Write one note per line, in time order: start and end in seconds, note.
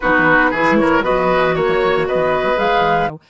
0.00 0.51 B3
0.00 0.54 D#4
0.00 0.50 F#4
0.00 0.77 B4
0.50 1.01 E3
0.50 1.02 E4
0.50 0.76 G#4
0.77 1.03 A#4
0.77 1.02 C#5
1.01 1.53 B3
1.01 2.56 F#4
1.01 1.55 B4
1.01 1.55 D#5
1.55 2.08 A#3
1.55 2.06 C#5
1.55 2.07 C#5
2.07 2.57 B3
2.07 3.10 B4
2.07 2.58 D#5
2.56 3.09 G#3
2.56 3.08 G#4
2.56 3.10 F5